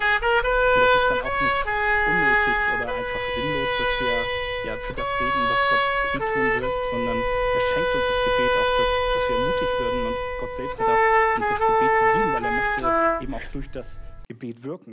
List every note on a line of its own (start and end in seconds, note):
0.00 0.19 G#4
0.21 0.42 A#4
0.43 1.24 B4
1.24 1.65 C#5
1.65 2.86 G#4
2.86 4.93 B4
4.97 6.19 C#5
6.19 6.61 A4
6.61 10.75 B4
10.78 11.40 A4
11.40 11.59 G#4
11.59 12.41 A4
12.41 12.81 G#4
12.81 13.22 E4